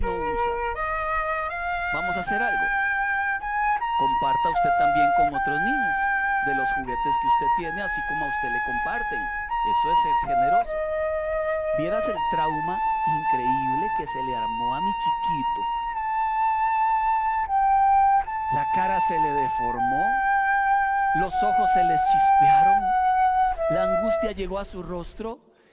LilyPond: \new Staff \with { instrumentName = "flute" } { \time 4/4 \tempo 4 = 79 ais'4 dis''4 f''4 g''4~ | g''8 gis''8 ais''4 f''4 g''4~ | g''4 ais''4 gis''2~ | gis''8 ais''4 f''8 dis''2 |
ais''8 a''2 ais''4.~ | ais''4 a''2 g''4 | a''2 g''2 | fis''4 g''4 fis''4 e''4 | }